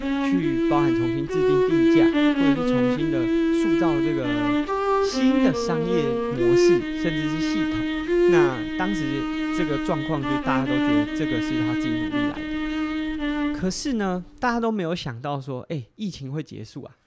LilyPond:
\new Staff \with { instrumentName = "viola" } { \time 4/4 \tempo 4 = 141 cis'4 e'2 fis'4 | e'4 d'8 cis'8 b4 e'4~ | e'2 d'4 g'4 | c'4 ais2 f'4 |
dis'2. f'4 | dis'1 | d'8 c'8 d'4 dis'2~ | dis'8 d'8 dis'2 d'4 | }